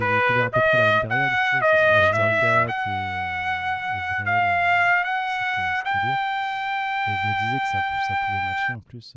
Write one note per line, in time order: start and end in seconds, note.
0.00 0.51 B4
0.52 1.05 D#5
1.09 1.61 F#5
1.61 2.12 D#5
2.12 2.65 E5
2.68 4.25 F#5
4.25 5.03 F5
5.03 5.83 F#5
5.85 8.75 G5